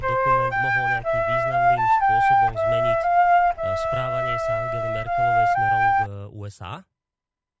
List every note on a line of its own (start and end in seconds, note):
0.02 0.50 C5
0.50 1.01 G5
1.03 1.51 E5
1.51 1.76 F5
1.76 2.00 A5
2.00 2.50 G5
2.54 3.02 E5
3.02 3.53 F5
3.56 5.06 E5
5.06 5.54 F5
5.54 6.04 G5